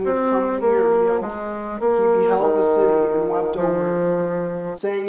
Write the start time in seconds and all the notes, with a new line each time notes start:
0.04 C4
0.60 A#3
1.20 G#3
1.79 A#3
2.39 D#3
3.56 F3